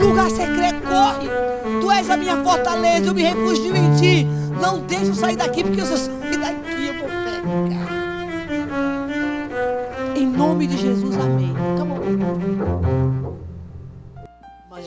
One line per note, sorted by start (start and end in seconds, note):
0.00 0.40 A3
0.40 0.82 D4
0.83 1.24 C#4
1.25 1.64 B3
1.64 2.05 A3
2.08 2.26 D4
2.26 2.46 C#4
2.50 2.70 B3
2.70 2.90 A3
2.90 3.31 G3
3.33 3.71 A3
3.71 4.53 D3
4.53 4.94 F#3
4.95 5.16 G3
5.16 5.36 A3
5.36 5.57 B3
5.61 5.80 G3
5.80 6.21 C4
6.21 6.63 D4
6.64 7.05 E4
7.07 7.44 F4
7.44 7.85 F3
7.87 8.28 F4
8.28 8.48 E4
8.48 8.68 D4
8.69 9.08 C#4
9.08 9.49 D4
9.50 9.92 B3
9.92 10.34 C4
10.35 10.75 F3
10.75 11.14 G3
11.14 11.56 C3
11.56 11.98 F3
12.03 12.21 G3
12.21 12.40 F3
12.40 12.60 G3
12.63 12.84 F2
12.84 13.25 C3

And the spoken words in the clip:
lugar secreto, corre. Tu és a minha fortaleza, eu me refugio em ti. Não deixa eu sair daqui, porque se eu sair daqui eu vou pegar. Em nome de Jesus, amém. Acabou. Mas